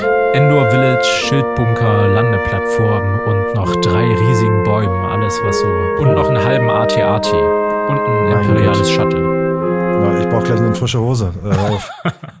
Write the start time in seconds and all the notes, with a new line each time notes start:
0.00 A3 F4 C5 F5
1.18 A#3 A#4 D5
3.62 F3 A4 C5
4.80 A#3 A#4 C#5
5.44 G#3
6.03 G3 D#4 D#5
7.22 G#3 G#4 C5
8.44 E3 C4 G4
9.60 F3 F4 G#4